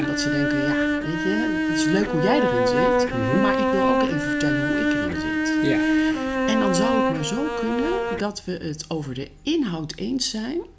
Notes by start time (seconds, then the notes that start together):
0.00 D4
1.02 D#4
2.05 B3
3.10 C4
4.09 D4
5.12 D#4
6.14 C4
7.16 A#3